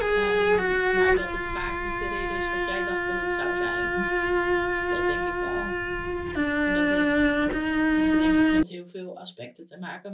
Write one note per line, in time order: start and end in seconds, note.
0.00 0.58 G#4
0.58 1.15 F#4
1.16 6.35 F4
6.35 7.50 D4
7.52 8.63 D#4